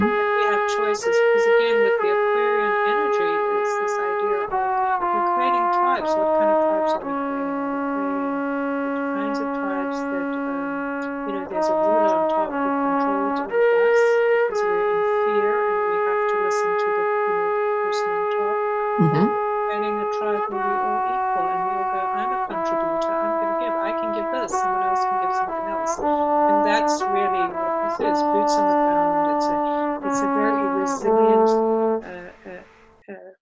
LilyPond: \new Staff \with { instrumentName = "trombone" } { \time 4/4 \tempo 4 = 60 gis'4 ais'4 gis'2~ | gis'8 fis'8 f'4 dis'4 cis'4~ | cis'2.~ cis'8 dis'8~ | dis'8 cis'4 ais'4 gis'4.~ |
gis'1~ | gis'8 fis'2 e'4.~ | e'8 fis'4 e'8 d'4 fis'8 e'8 | d'2 cis'4 a4 | }